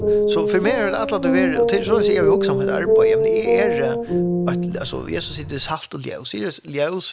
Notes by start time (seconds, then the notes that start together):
0.00 G#3
0.63 C#4
1.22 C4
1.54 A#3
1.86 G#3
2.20 G3
2.85 A3
3.44 A#3
4.09 F3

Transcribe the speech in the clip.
Så för mig är det at du vet och till så er vi huxa om ett arbete. Men det är att alltså Jesus sitter salt och ljus.